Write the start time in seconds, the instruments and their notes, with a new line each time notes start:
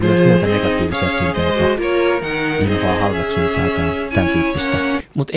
0.00 cello F3, viola F4, violin G#4 C5
0.43 cello C4, viola D#4, violin D#5
0.90 cello C#4, viola G#4, violin C#5 F5
1.33 cello G#3, violin C5 D#5
1.55 viola F#4
1.76 cello A#3, viola F4, violin A#4 C#5
2.21 cello D#3, viola D#4, violin F#5
2.66 cello C4, violin G#4 D#5
3.09 viola C#4, cello C#4, violin E5
4.10 viola E4, violin C#5 G#5
4.54 cello A#3, viola C#4, violin F#5